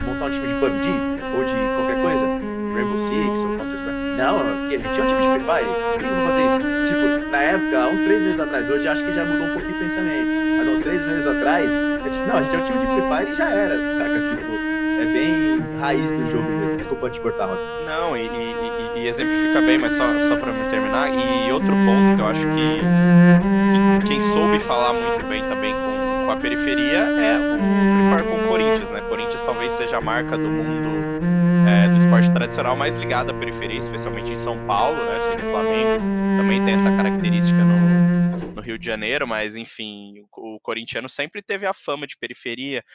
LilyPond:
\new Staff \with { instrumentName = "cello" } { \time 4/4 \tempo 4 = 50 cis'4 c'4 gis4 cis'4 | c'8 ais8 c'8 d'8 dis'4 d'4 | dis'4 d'4 c'4 d'4 | dis'4 dis4 ais2 |
dis'8 d'8 c'4 g8 dis8 f8 g8 | gis8 ais8 c'4 d'4 g8 a8 | ais4 dis4 f4 ais,4~ | ais,4 ais8 a8 g4 f4 | }